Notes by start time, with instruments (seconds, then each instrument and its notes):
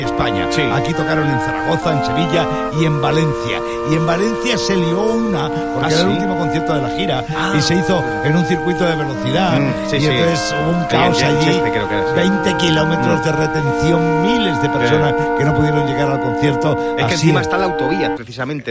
0.00 bassoon D4, clarinet F4, oboe A#4, flute F5
0.91 bassoon D#4, clarinet D#4, flute G5
1.80 bassoon A3, clarinet C4, oboe C5, flute F5
2.28 flute D#5
2.71 bassoon A#3, clarinet F4, oboe A#4, flute D5
5.43 clarinet D4, flute F5
7.27 bassoon D#3, clarinet D#4, flute G5
9.10 bassoon G3, flute D#5
9.99 bassoon G#3, oboe C5, flute F5
10.89 bassoon A#3, clarinet D4, oboe A#4
11.81 bassoon D#3, clarinet D#4, flute G5
12.26 bassoon F3
12.75 bassoon G3
13.20 bassoon D#3
13.62 bassoon A#3, clarinet D4, flute F5
17.25 bassoon D#3, clarinet D#4, flute G5
17.73 clarinet D4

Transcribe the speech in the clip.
España. Sí. Aquí tocaron en Zaragoza, en Sevilla y en Valencia. Y en Valencia se lió una, porque ¿Ah, era el último concierto de la gira, Ah, y se hizo en un circuito de velocidad. Mm, sí, y entonces hubo un en caos allí. Cheste, creo que era, sí. Mm. 20 kilómetros de retención, miles de personas que no pudieron llegar al concierto. Es que encima es. está la autovía, precisamente,